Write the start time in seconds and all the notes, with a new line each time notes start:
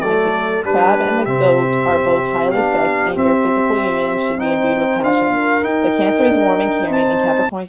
0.00 F#3 A3 A4 D5
0.64 G3 D4 G4 B4
1.25 C3 C4 E5
1.89 C4
2.50 B3 D4 F5
3.14 C4 E5
4.37 D#4 C5 G5
5.02 D4 F4 F5
5.34 A#4
5.62 D#4 G5
6.27 D4
6.86 C4 C5 A5